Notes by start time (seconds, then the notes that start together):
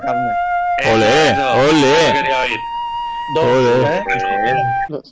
0.00 F5
0.82 G5
1.66 A5
2.49 A#5
4.05 G5